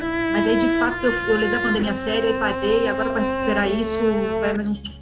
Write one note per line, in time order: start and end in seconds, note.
0.00 0.88 E4
0.88 1.79 F4
1.82 3.64 C4
3.64 4.55 A3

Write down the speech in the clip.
Mas aí, de fato, eu, eu levei a pandemia a sério e parei. Agora, para recuperar isso, vai mais uns,